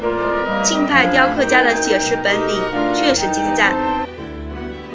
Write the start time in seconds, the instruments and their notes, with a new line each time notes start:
0.00 bassoon A#3, clarinet F4, oboe A#4, flute D5
0.20 bassoon G#3
0.45 bassoon G3, clarinet A#3, flute D#5
0.69 clarinet C4
0.90 bassoon F3, clarinet D4, oboe G#4, flute F5
1.35 bassoon D#3, clarinet D#4, oboe G4, flute G5
1.57 oboe G#4
1.84 oboe A#4
2.24 bassoon D#4, clarinet G4, flute D#5
2.71 bassoon D4, clarinet F4, flute F5
3.16 clarinet D#4, bassoon D#4, flute G5
3.62 bassoon C4, oboe C5, flute A5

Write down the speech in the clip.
庆派雕刻家的写实本领确实精湛，